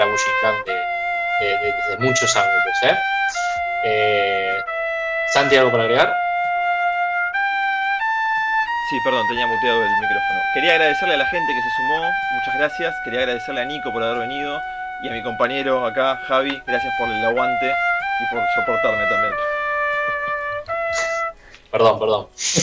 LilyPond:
\new Staff \with { instrumentName = "trumpet" } { \time 4/4 \tempo 4 = 90 c''4 f''2 e''8 f''8 | g''4 f''2 e''4~ | e''4 f''2 g''4 | a''4 ais''4 a''4 g''4~ |
g''4 a''4 g''4 fis''4~ | fis''1~ | fis''4 g''4 f''4 g''8 f''8 | e''4 d''2 e''4 | }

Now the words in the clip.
a Bushinkan de, desde muchos ángulos. ¿eh? ¿eh? Santi, ¿algo para agregar? Sí, perdón, tenía muteado el micrófono. Quería agradecerle a la gente que se sumó, muchas gracias. Quería agradecerle a Nico por haber venido y a mi compañero acá, Javi, gracias por el aguante y por soportarme también. Perdón, perdón.